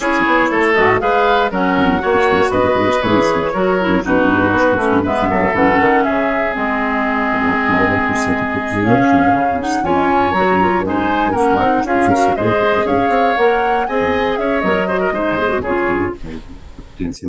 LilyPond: <<
  \new Staff \with { instrumentName = "flute" } { \time 4/4 \tempo 4 = 119 cis''4. dis''8 f''4 fis''4~ | fis''4 dis''4 cis''2 | b'2 e''4 fis''4 | e''4 dis''2.~ |
dis''4. f''4. fis''8 gis''8~ | gis''8 ais''4 gis''4 fis''4 f''8~ | f''8 dis''4 f''4 fis''4 gis''8~ | gis''8 e''8 dis''2 cis''4 | }
  \new Staff \with { instrumentName = "oboe" } { \time 4/4 gis'4 a'4 b'4 ais'4 | cis''4 b'2 ais'4 | fis'2 b'8 a'4. | gis'1~ |
gis'2.~ gis'8 cis''8~ | cis''4. c''4 ais'4 gis'8 | ais'8 c''4 cis''2 dis''8~ | dis''8 cis''4 c''16 ais'16 c''4 gis'4 | }
  \new Staff \with { instrumentName = "clarinet" } { \time 4/4 e'4. fis'8 gis'4 cis'4 | fis'2 gis'4 fis'8 e'8 | dis'4. cis'8 b4 cis'4~ | cis'4 c'2.~ |
c'4. cis'4. dis'8 f'8~ | f'8 fis'8 f'8 dis'4 cis'8 dis'8 f'8 | fis'8 gis'2 ais'4 gis'8~ | gis'4 ais'8 fis'8 dis'8 gis'16 fis'16 f'4 | }
  \new Staff \with { instrumentName = "bassoon" } { \time 4/4 cis'8 b8 a4 gis4 fis4 | ais4 b4 e4 fis4 | b,4 b8 a8 gis8 fis8 e8 dis8 | cis4 gis2.~ |
gis4. cis'4 cis4 cis'8~ | cis'8 fis4 gis4 ais8 c'8 cis'8~ | cis'8 gis4 cis'8 c'8 ais4 c'8~ | c'8 cis'8 fis4 gis4 cis4 | }
>>